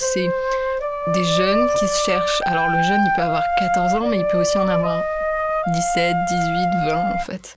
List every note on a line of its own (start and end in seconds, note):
0.00 0.80 C5
0.80 2.41 D5
2.41 3.18 G5
3.18 3.99 F5
4.02 4.83 D5
4.83 5.63 D#5
5.63 7.25 F5